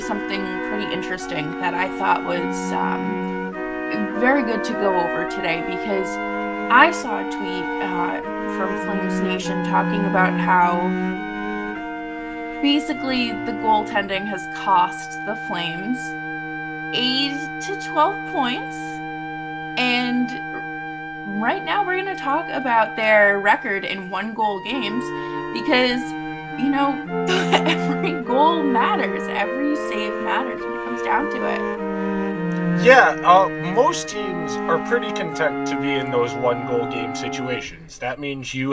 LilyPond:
<<
  \new Staff \with { instrumentName = "trumpet" } { \time 4/4 \tempo 4 = 51 b'4 fis''2 dis''8 d''8 | dis''8 f''4. fis''4 dis''4 | gis''4 fis''4 f''2 | g''1~ |
g''1~ | g''8. ais''4~ ais''16 g''4 f''4 | dis''2 d''4 dis''4~ | dis''2 f''2 | }
  \new Staff \with { instrumentName = "saxophone" } { \time 4/4 fis'2 ais'4 fis'8 f'8 | fis'4 b'4 ais'2 | b'4 ais'2.~ | ais'1~ |
ais'1~ | ais'2. a'4 | ais'4 c''4 ais'2~ | ais'4 gis'2. | }
  \new Staff \with { instrumentName = "clarinet" } { \time 4/4 dis'4 cis'2 dis'4~ | dis'2 d'4 dis'4 | d'4 dis'2 d'4 | dis'1~ |
dis'1~ | dis'4 f'4 dis'8 d'8 c'4 | g'4 f'2 dis'4~ | dis'4 c'4 cis'4 c'4 | }
  \new Staff \with { instrumentName = "cello" } { \time 4/4 b4 ais4 fis4 b4~ | b8 ais8 gis4 ais4 gis8 fis8 | f4 fis8 gis8 ais4 ais,4 | dis1~ |
dis1~ | dis4 d4 dis4 f4 | g4 a4 ais8 gis8 g8 f8 | dis4 gis4 cis2 | }
>>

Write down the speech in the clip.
something pretty interesting that I thought was um, very good to go over today because I saw a tweet uh, from Flames Nation talking about how basically the goaltending has cost the Flames 8 to 12 points. And right now we're going to talk about their record in one goal games because, you know, every goal matters, every save matters when it comes down to it. Yeah, uh, most teams are pretty content to be in those one goal game situations. That means you